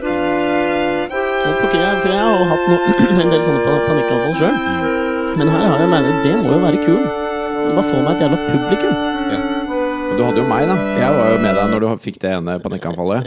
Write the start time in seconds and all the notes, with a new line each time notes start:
0.00 D4 F4 B4 F5
1.09 E4 G4 C5 G5
2.14 F4 A5
3.20 A#3 D5 G5
4.30 C4 E4 C5
4.82 A#4
5.36 C#4 A4 A5
6.44 D4 F#5
7.52 D3
8.59 D4
9.12 C#4
9.67 B3 B4
10.19 A3
10.72 G3 E5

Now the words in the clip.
Men jeg, for jeg har hatt no, en del sånne panikkanfall sjøl. Men her har jeg mener, det må jo være kulen. Jeg må bare få meg et jævla publikum. ja. Og du hadde jo meg, da. Jeg var jo med deg når du fikk det ene panikkanfallet.